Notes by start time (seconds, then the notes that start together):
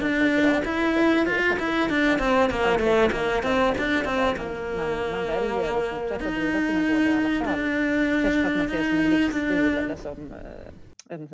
0.00 D4
0.64 E4
1.26 F4
1.59 E4
1.89 D4
2.19 C4
2.50 A#3
2.79 A3
3.12 A#3
3.42 C4
3.78 D4
4.05 C4
4.36 A#3
6.20 D#4
7.45 D4
8.69 D#4
9.31 D4